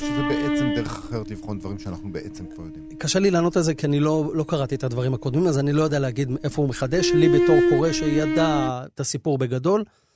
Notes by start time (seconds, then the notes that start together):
0.00 D4
0.86 D#4
6.96 F4
7.84 D#4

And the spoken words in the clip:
שזה בעצם דרך אחרת לבחון דברים שאנחנו בעצם כבר יודעים? קשה לי לענות על זה, כי אני לא, לא קראתי את הדברים הקודמים, אז אני לא יודע להגיד איפה הוא מחדש. לי בתור קורא שידע את הסיפור בגדול,